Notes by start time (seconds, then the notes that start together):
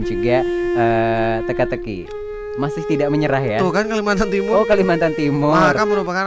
0.01 F4
2.04 G#4
4.04 A#4
5.61 G#4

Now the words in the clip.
juga eh, teka-teki. Masih tidak menyerah ya. Tuh kan Kalimantan Oh, Timur. Kalimantan Timur. Mahakam merupakan